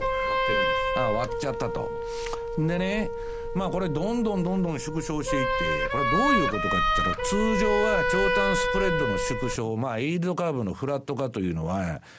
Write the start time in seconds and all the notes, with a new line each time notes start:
0.00 C5
1.27 A#4
5.25 C5
5.89 C#5
6.51 D#5
7.18 B4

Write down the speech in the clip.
割ってるんです。あ割っちゃったと。でね、まあこれどんどんどんどん縮小していって、これはどういうことかって言ったら、通常は長短スプレッドの縮小、まあイールドカーブのフラット化というのは、